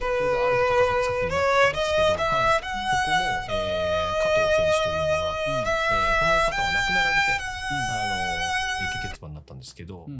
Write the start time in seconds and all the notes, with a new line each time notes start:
0.00 B4
1.29 C#5
1.73 D#5
2.17 E5
2.62 F#5
3.48 D#5
5.64 E5
6.51 G5
7.38 F#5